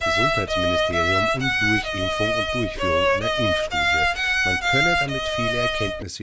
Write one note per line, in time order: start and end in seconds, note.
0.00 0.47 E5
0.47 0.92 D#5
0.92 1.38 E5
1.40 1.83 F#5
1.83 2.75 D#5
2.78 3.20 C#5
3.20 3.67 D#5
3.70 4.15 F5
4.15 4.61 F#5
4.61 5.07 F5
5.08 6.00 D#5